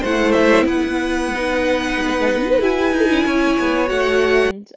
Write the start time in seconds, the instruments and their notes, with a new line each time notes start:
0.00 cello A3, viola E4, violin C5 F#5
0.32 violin E5
0.64 cello B3, violin B4 F#5
1.34 viola D#4
2.60 cello E4, viola E4, violin G#5
2.92 cello D#4
3.25 cello C#4, violin C#5
3.59 cello B3
3.86 cello A3, viola F#4, violin F#5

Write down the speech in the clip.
einfach jemand helfen. Und, und ich war so, nee, nee, nee, nee, das geht schon. Und